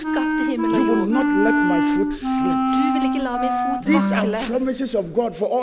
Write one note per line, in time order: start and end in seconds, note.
0.00 0.54 D#4
0.54 1.08 E4
1.08 2.17 D4
2.20 3.29 C4
3.29 3.82 B3
3.82 4.36 G3